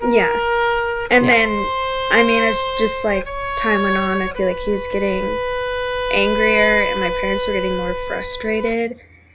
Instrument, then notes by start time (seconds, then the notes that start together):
oboe
0.00 A#4
1.09 C5
3.25 C#5
4.34 B4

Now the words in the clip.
Yeah. And Yeah. then, I mean, as just like time went on, I feel like he was getting angrier and my parents were getting more frustrated.